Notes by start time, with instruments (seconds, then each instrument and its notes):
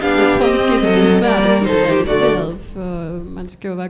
0.00 cello B3, viola D4, violin G4 F5
0.40 viola C4, cello C4, violin D#5
0.82 cello F#3, violin A4
1.23 cello G3, viola A#3, violin A#4 D5
1.61 cello D#3, viola D#4, violin C5
1.67 violin A4
1.89 violin G4
2.06 cello D3, viola A3, violin F#4 D5